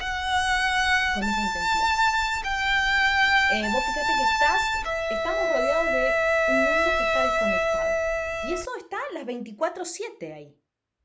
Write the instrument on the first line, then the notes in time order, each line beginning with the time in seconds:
violin
0.00 F#5
1.21 A5
2.44 G5
3.62 A5
4.84 E5